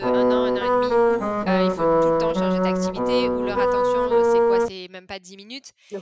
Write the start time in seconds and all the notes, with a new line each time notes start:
0.01 B2
0.59 B3
0.89 A#3
1.20 G#3
1.45 F#3
1.76 E3
2.34 F#3
2.94 B2
3.53 B3
4.09 A#3